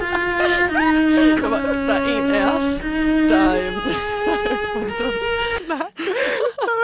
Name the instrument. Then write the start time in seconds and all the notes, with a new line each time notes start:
cello
0.00 F4
0.68 D#4
1.40 C#4
2.81 D#4
3.49 G#4
4.88 A#4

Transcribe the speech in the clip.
der, var, der er en af os, der... Øhm, var det dumt? Nej.